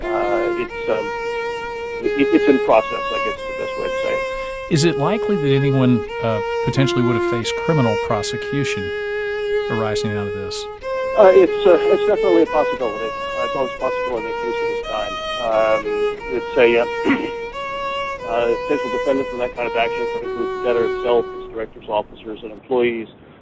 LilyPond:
\new Staff \with { instrumentName = "violin" } { \time 4/4 \tempo 4 = 89 f'4 ais'2 gis'4 | cis''4 c''2 gis'4~ | gis'4 ais'4 f'4 ais'4 | gis'1 |
c''4 gis'4 a'8 b'8 cis''4~ | cis''8 b'8 ais'4 dis''4 cis''8 gis'8 | ais'2 cis''4 b'4~ | b'4 ais'4 fis'2 | }